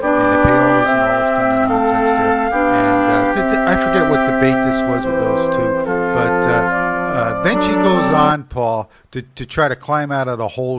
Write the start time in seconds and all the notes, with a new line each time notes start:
0.00 B3 D4 G4 D5
0.83 C4 E5
1.68 A3 A4 F5
2.50 B3 D4 G4
3.35 C4 E5
5.02 E3 C5
5.85 F3 F4 A4
6.70 D5
7.51 F#3 D4 A4
7.90 C4